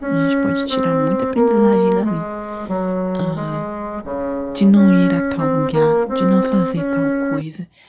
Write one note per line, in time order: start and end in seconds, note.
0.00 0.67 C#4
0.69 1.35 C4
1.35 2.02 A#3
2.04 2.68 G#3
2.68 3.35 F#3
3.35 4.02 G#3
4.04 4.71 C#3
4.74 5.37 C#4
5.37 5.71 C4
5.72 6.06 A#3
6.08 6.75 C4
6.75 7.41 C#4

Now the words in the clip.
A gente pode tirar muita aprendizagem dali. Uh, de não ir a tal lugar, de não fazer tal coisa,